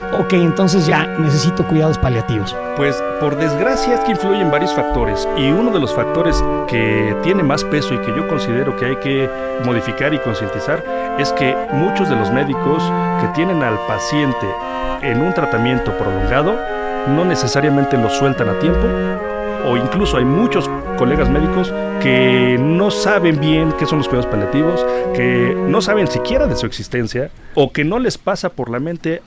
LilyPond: <<
  \new Staff \with { instrumentName = "flute" } { \time 4/4 \tempo 4 = 72 cis''2. d''4 | e''8 g''8 fis''4 e''4 d''4 | b'8 c''8 d''2 e''4~ | e''4 f''4 g''4 a''4 |
ais''2 gis''4 fis''4~ | fis''4 f''4 dis''2 | cis''2 dis''4 b'4 | cis''4 dis''4 cis''4 b'4 | }
  \new Staff \with { instrumentName = "clarinet" } { \time 4/4 ais'2. b'4 | a'2 g'4 fis'4 | g'8 a'8 b'2 c''4~ | c''2 ais'4 a'4 |
d''4. dis''8 f''4 dis''4~ | dis''4 cis''2 c''4 | gis'4 ais'2 gis'4 | fis'1 | }
  \new Staff \with { instrumentName = "trombone" } { \time 4/4 fis'1 | e'4 d'4. cis'8 d'4~ | d'4 g'2.~ | g'4 c'4 d'8 e'8 f'4~ |
f'2 ais'2 | gis'2 ais'4 gis'8 fis'8 | f'4 fis'4 dis'2 | cis'4. b4 ais8 dis'4 | }
  \new Staff \with { instrumentName = "cello" } { \time 4/4 fis2. b8 cis'8~ | cis'4 d'4 a4 d4 | g2. c'4 | ais4 a4 g4 f4 |
ais4. c'8 cis'2 | c'4 cis'4 fis4 gis4 | cis4 fis4 g4 gis4 | ais4 b4 fis4 b,4 | }
>>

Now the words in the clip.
ok, entonces ya necesito cuidados paliativos. Pues por desgracia es que influyen varios factores y uno de los factores que tiene más peso y que yo considero que hay que modificar y concientizar es que muchos de los médicos que tienen al paciente en un tratamiento prolongado no necesariamente lo sueltan a tiempo o incluso hay muchos colegas médicos que no saben bien qué son los cuidados paliativos, que no saben siquiera de su existencia o que no les pasa por la mente